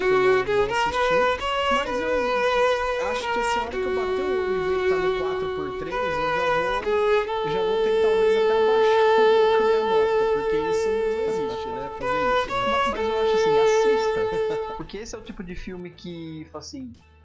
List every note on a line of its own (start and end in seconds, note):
0.00 0.45 F#4
0.46 0.69 G#4
0.69 0.92 A#4
0.92 1.38 B4
1.40 1.85 C#5
1.85 3.21 B4
3.21 3.67 A#4
3.72 5.90 F#4
5.90 6.82 B4
6.83 7.27 G#4
7.27 12.00 A4
12.01 12.47 B4
12.48 12.95 C#5
12.96 14.80 A4